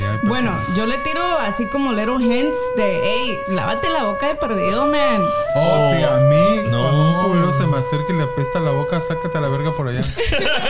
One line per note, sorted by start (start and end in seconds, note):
0.00 2.18 C#5
2.20 3.25 B4
3.25 4.34 C#5
4.35 5.44 D5
5.44 5.99 E5
6.00 6.55 D5
6.55 7.63 C#5
7.63 9.81 B4